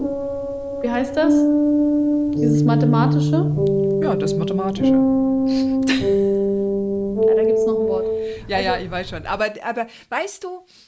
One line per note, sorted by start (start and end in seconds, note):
0.00 1.19 C#4
1.19 2.35 D4
2.35 3.55 D3
3.56 4.76 G3
4.79 5.99 C4
6.00 7.15 G3
7.15 8.35 A3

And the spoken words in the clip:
wie heißt das? Dieses mathematische? Ja, das mathematische. Ja, da gibt es noch ein Wort. Ja, also, ja, ich weiß schon. Aber, aber weißt du,